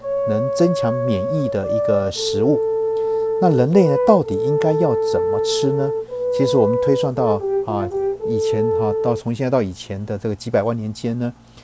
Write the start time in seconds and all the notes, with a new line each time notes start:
0.00 C#5
1.61 D5
2.15 A4
3.72 B4
4.23 A4
6.08 B4
7.15 A4
7.39 G4
7.68 F4
7.90 G4
8.19 A4